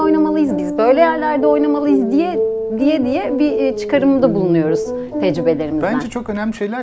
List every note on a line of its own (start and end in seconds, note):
0.00 0.47 G3
0.47 0.94 D4
0.94 1.38 B3
1.38 1.85 A3
1.86 2.32 G3
2.32 2.78 A3
2.78 3.01 D4
3.02 3.23 C#4
3.23 3.46 B3
3.48 3.70 A3
3.70 3.93 G#3
3.95 4.18 F#3
4.18 4.65 E3
4.66 4.85 A3
4.85 5.08 B3
5.11 5.34 D4
5.34 5.57 B3